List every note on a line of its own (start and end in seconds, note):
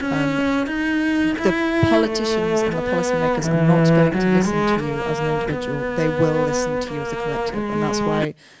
0.00 0.66 C#4
0.66 1.35 D#4
1.38 2.04 E4
2.04 2.72 A3
2.72 3.41 B3
3.42 4.11 E3
4.13 4.44 F#3
4.44 4.79 G#3
4.79 5.48 A#3
5.50 6.87 B3
6.87 7.53 A#3
7.53 8.22 G#3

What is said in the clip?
Um, the politicians and the policymakers are not going to listen to you as an individual. They will listen to you as a collective, and that's why